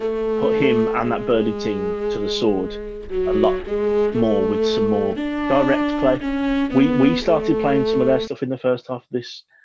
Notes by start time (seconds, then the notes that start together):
0.00 A3
1.02 G#3
3.09 F#3
3.67 G#3
4.13 A3
5.16 D4
6.21 C#4
6.70 B3
7.24 A3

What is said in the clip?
put him and that Burnley team to the sword a lot more with some more direct play. We we started playing some of their stuff in the first half of this